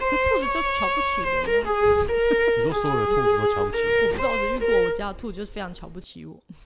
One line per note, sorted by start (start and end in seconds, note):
0.00 0.41 C5
0.41 1.24 C#5
1.24 1.45 C5
1.46 1.64 A#4
1.64 2.07 G#4
2.08 2.71 A#4
2.71 3.73 G#4
3.73 4.15 A#4
4.18 4.60 C5
4.60 5.02 A#4